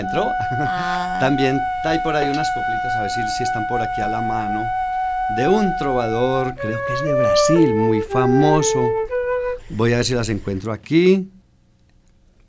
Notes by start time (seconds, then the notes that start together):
0.00 F#5
6.56 C#5
7.05 D5
7.55 A4
8.08 G4
8.58 A4
9.09 B4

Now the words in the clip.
en trova. Ah. También hay por ahí unas coplitas, a ver si, si están por aquí a la mano, de un trovador, creo que es de Brasil, muy famoso. Voy a ver si las encuentro aquí.